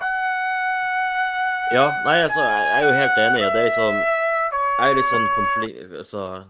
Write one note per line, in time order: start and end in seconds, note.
0.00 2.26 F#5
2.27 2.81 G#5
2.81 3.38 F#5
3.39 4.51 E5
4.51 5.64 C#5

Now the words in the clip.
da. Ja, nei, altså, jeg er jo helt enig. og det er liksom er litt sånn konflikt, altså,